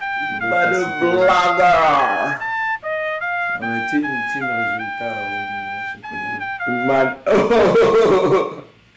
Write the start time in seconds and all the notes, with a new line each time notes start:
0.00 G5
0.40 F5
0.79 F#5
1.20 F5
1.81 F#5
1.97 G#5
2.39 A5
2.82 D#5
3.20 F5
3.61 G5
4.01 G#5
4.40 F5
4.78 G5
6.02 G#5
6.39 G5
6.59 F5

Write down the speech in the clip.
Je Pas de blagueur! On a team, team résultat, oui, mais on se connaît. Man, Shout